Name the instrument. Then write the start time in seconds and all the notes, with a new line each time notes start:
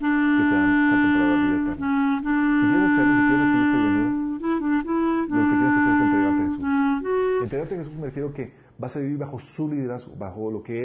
clarinet
0.00 D4
1.77 C#4
2.22 D4
4.40 E4
4.60 D4
4.84 E4
5.27 D4
6.58 C#4
7.01 F#4